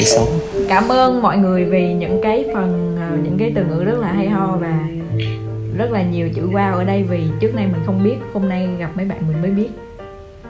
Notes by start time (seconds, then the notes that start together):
0.00 A3
0.51 G3
1.03 F#3
1.55 G#3
2.05 A3
3.05 D3
4.09 E3
5.09 A2